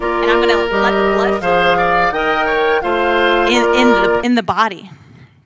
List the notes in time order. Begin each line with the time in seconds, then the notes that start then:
0.00 A#3 F4 A#4 D5
0.70 G3 G4 D#5
1.40 F3 G#4 C5 F5
1.77 D5
2.11 D#3 A#4 D#5 G5
2.45 C#5
2.81 A3 F4 C5 F5
3.51 A#3 A#4 D5